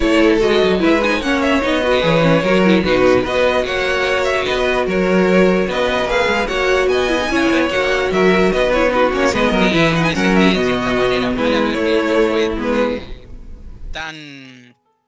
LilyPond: <<
  \new Staff \with { instrumentName = "violin" } { \time 4/4 \tempo 4 = 148 cis''4 dis''4 e''8 gis''8 fis''8 e''8 | dis''4 cis''2 b'4 | dis''4 fis''4. e''8 dis''4 | cis''2 dis''4 f''4 |
fis''4 gis''2 fis''4 | e''4 dis''8 cis''8 b'8 cis''8 dis''4 | e''8 fis''16 gis''16 fis''8 e''8 dis''2 | b'4 cis''2 b'4 | }
  \new Staff \with { instrumentName = "violin" } { \time 4/4 a'2 b'4 cis''4~ | cis''8 b'4. ais'4 fis'4 | b'4 cis''2 b'4 | ais'2 b'2 |
cis''4 dis''4 cis''2 | ais'4 b'4 fis'4 b'8 ais'8 | b'4 ais'4 fis'2 | e'1 | }
  \new Staff \with { instrumentName = "viola" } { \time 4/4 e'4 fis'4 e'8 dis'8 cis'4 | dis'8 fis'8 gis'8 cis'8 fis'8 e'8 dis'4 | fis'1~ | fis'2. gis'4 |
fis'4. e'16 dis'16 e'4 fis'4~ | fis'4. e'8 dis'8 cis'8 b4 | e'8 dis'8 cis'4 b2~ | b4 a2 b4 | }
  \new Staff \with { instrumentName = "cello" } { \time 4/4 a4 gis8 fis8 gis4 ais4 | b4 e4 fis4 b,4 | b4 ais2 b4 | fis2 b4 ais8 gis8 |
ais4 b4 cis'8 b8 ais4 | fis4 b4. ais8 gis8 fis8 | e4 fis4 b,2 | gis4 a2 gis4 | }
>>